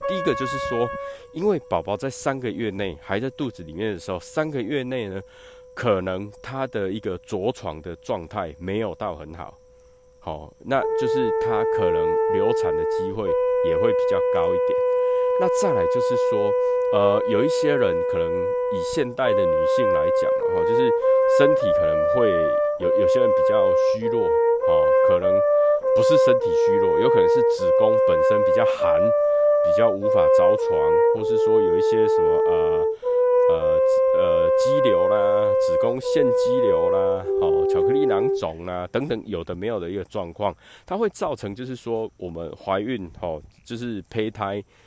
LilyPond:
\new Staff \with { instrumentName = "horn" } { \time 4/4 \tempo 4 = 50 cis''4 b'2.~ | b'1~ | b'4 a'2 b'4~ | b'1 |
c''4 ais'8 c''8 d''4 c''4 | ais'8 c''8 d''8 c''8 ais'4 c''4 | d''4 c''8 ais'8 a'4. b'8 | c''2 b'4 g'4 | }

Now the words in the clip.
第一个就是说，因为宝宝在三个月内还在肚子里面的时候，三个月内呢，可能他的一个着床的状态没有到很好，好，那就是他可能流产的机会。也会比较高一点。那再来就是说，呃，有一些人可能以现代的女性来讲了哈，就是身体可能会有有些人比较虚弱，哈，可能不是身体虚弱，有可能是子宫本身比较寒，比较无法着床，或是说有一些什么呃。呃，呃，肌瘤啦，子宫腺肌瘤啦，好，巧克力囊肿啦，等等，有的没有的一个状况，它会造成就是说，我们怀孕，哦，就是胚胎，